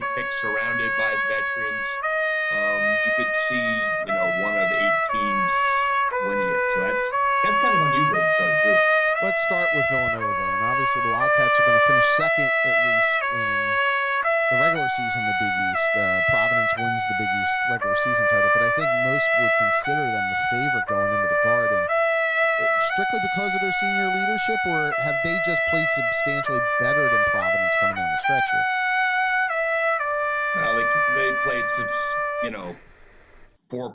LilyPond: \new Staff \with { instrumentName = "trumpet" } { \time 4/4 \tempo 4 = 59 cis''2 dis''2 | e''4 cis''4 b'4 cis''4 | dis''4 e''4 cis''4 d''4 | e''4 cis''4 e''8 fis''4 e''8~ |
e''8 fis''4 d''4 e''4 fis''8~ | fis''8 d''4 e''4 fis''4.~ | fis''8 e''4. d''4 e''8 fis''16 g''16 | fis''4 e''8 d''2~ d''8 | }